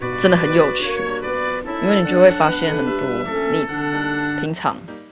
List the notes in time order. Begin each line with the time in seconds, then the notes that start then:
0.00 B2 F#4 B4 D5
0.42 B3
0.81 A#3 C#5
1.21 B3 B4 D5
1.63 C#4 E4 A4 E5
2.03 D4 F#5
2.27 C#4
2.44 B3 B4
2.65 A3
2.85 G3 E5
3.25 A3 C#4 A4
3.66 D3 D4 F#5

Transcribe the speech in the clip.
真的很有趣。因为你就会发现很多你平常